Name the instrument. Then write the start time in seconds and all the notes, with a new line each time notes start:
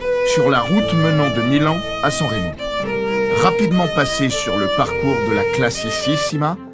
violin
0.00 B4
0.53 D5
1.66 D#5
2.58 D5
2.85 A#4
3.71 D#5
4.30 D5
4.86 A#4
5.74 D#5
6.01 D5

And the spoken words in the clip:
sur la route menant de Milan à San Remo. Rapidement passée sur le parcours de la Classicissima,